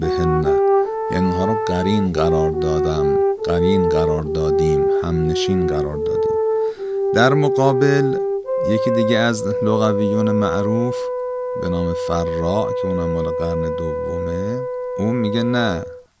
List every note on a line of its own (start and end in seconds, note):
0.01 0.43 F#4
0.43 0.85 G4
0.85 2.11 A4
2.12 2.52 G4
2.52 2.93 F#4
2.93 3.36 G4
3.38 4.22 A4
4.23 5.05 G4
5.05 5.89 F#4
5.90 6.75 A4
6.77 8.44 G4
8.44 9.29 C5
9.29 16.05 B4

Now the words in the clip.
بهن یعنی اونها رو قرین قرار دادم قرین قرار دادیم همنشین قرار دادیم. در مقابل یکی دیگه از لغویون معروف به نام فرا که اونم مال قرن دومه اون میگه نه